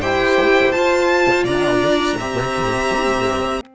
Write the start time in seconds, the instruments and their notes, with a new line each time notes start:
0.00 cello E4, viola G4, violin C5 G5
0.72 viola F4, cello F4, violin A5
1.44 cello D4, violin D5 A#5
2.17 cello C4, viola G4, violin E5